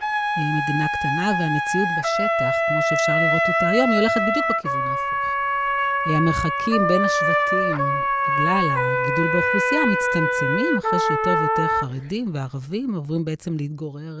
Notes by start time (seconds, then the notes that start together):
0.00 G#5
2.03 E5
4.64 C#5
6.71 D5
7.77 C#5
8.75 B4
10.83 A4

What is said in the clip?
היא מדינה קטנה, והמציאות בשטח, כמו שאפשר לראות אותה היום, היא הולכת בדיוק בכיוון ההפוך. המרחקים בין השבטים, בגלל הגידול באוכלוסייה, מצטמצמים אחרי שיותר ויותר חרדים וערבים עוברים בעצם להתגורר